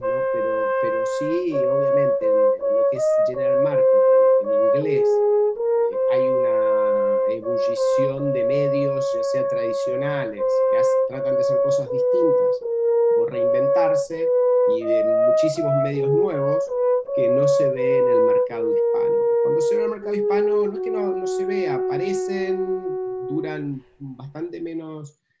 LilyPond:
\new Staff \with { instrumentName = "horn" } { \time 4/4 \tempo 4 = 81 c''2 cis''4 c''8 cis''8 | dis''8 cis''8 c''4 cis''8 gis'4 ais'8 | c''2 cis''8 c''8 cis''4~ | cis''2 c''4 cis''4 |
b'4 ais'4 cis''4 b'4 | dis''4 e''8 gis'8 cis''8 b'8 cis''4 | b'4 ais'2 gis'4 | fis'1 | }